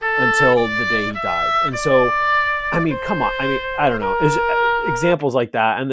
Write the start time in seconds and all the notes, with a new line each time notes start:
0.01 A4
0.56 D5
1.14 E5
1.72 D5
2.89 C5
4.00 A#4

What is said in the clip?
until the day he died and so i mean come on i mean i don't know There's, uh, examples like that and,